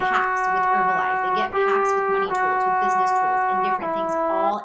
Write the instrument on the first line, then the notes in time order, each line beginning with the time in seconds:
trombone
0.00 F#4
1.52 G4
2.29 F#4
3.80 E4